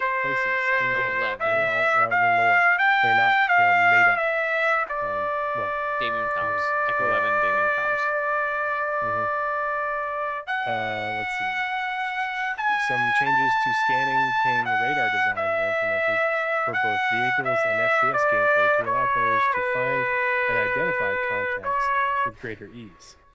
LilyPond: \new Staff \with { instrumentName = "trumpet" } { \time 4/4 \tempo 4 = 86 c''2 e''4 f''4 | g''4 f''4 e''4 d''4~ | d''1~ | d''2. fis''4~ |
fis''2 gis''4 a''4~ | a''4 fis''4 e''2 | fis''4 e''4 d''4 cis''4 | b'2. cis''4 | }